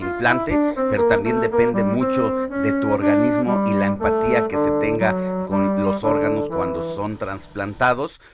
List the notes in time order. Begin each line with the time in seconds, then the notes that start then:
0.00 F4
0.23 E4
0.49 D4
0.75 C4
0.96 A#3
1.23 A3
1.50 A#3
1.72 G3
1.99 C4
2.49 C#4
3.00 D4
3.45 G3
3.99 A3
4.50 D3
4.98 F#3
5.50 G3
6.01 D3
6.49 E3